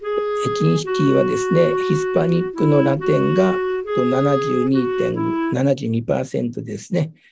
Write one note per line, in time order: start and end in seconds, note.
0.00 0.83 G#4
0.83 2.52 F#4
2.52 2.95 E4
2.98 3.83 F#4
3.83 4.69 G#4
4.71 5.14 F#4
5.14 5.54 E4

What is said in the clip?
エチニシティはですね、ヒスパニックのラテンが 72.72%ですね。